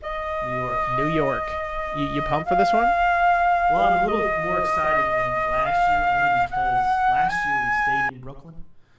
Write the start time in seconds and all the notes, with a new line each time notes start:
0.02 D#5
2.45 F5
4.07 D#5
5.65 F5
6.50 F#5
7.28 G#5